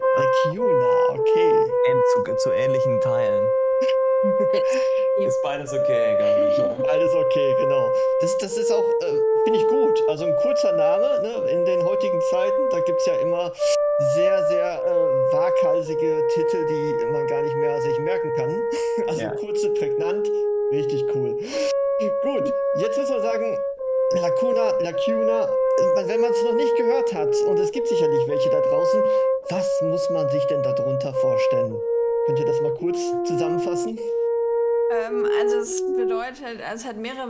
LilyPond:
\new Staff \with { instrumentName = "horn" } { \time 4/4 \tempo 4 = 53 c''8 b'8 a'8 b'8 c''2~ | c''4 d''4 c''4. ais'8 | a'4 d''4 c''2 | d''4 c''4 ais'2~ |
ais'4 gis'2 cis''4~ | cis''4 c''4 cis''8 c''8 ais'4 | gis'8 ais'8 c''4 cis''4. c''8 | ais'4 f'4 ais'4 gis'8 fis'8 | }